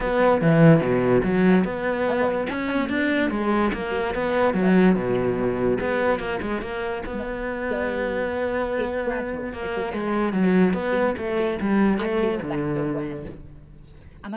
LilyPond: \new Staff \with { instrumentName = "cello" } { \time 4/4 \tempo 4 = 145 b4 e4 b,4 fis4 | b2 cis'4 d'4 | gis4 ais4 b4 fis4 | b,2 b4 ais8 gis8 |
ais4 b2.~ | b2. ais4 | gis4 fis4 b4 a4 | g4 a4 d2 | }